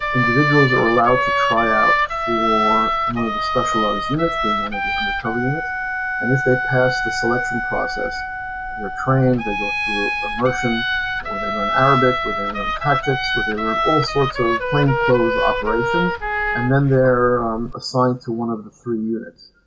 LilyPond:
\new Staff \with { instrumentName = "oboe" } { \time 4/4 \tempo 4 = 115 d''2 cis''4 d''4 | e''2 dis''2 | e''4 g''4 fis''2~ | fis''1~ |
fis''2 gis''2 | fis''4. e''2~ e''8 | dis''8 e''8 fis''4 e''4 dis''8 cis''8 | b'8 ais'8 b'4 ais'4 gis'4 | }